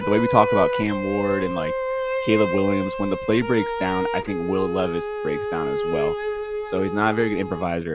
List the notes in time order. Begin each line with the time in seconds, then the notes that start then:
0.00 B4
0.86 C5
3.40 A#4
4.26 G#4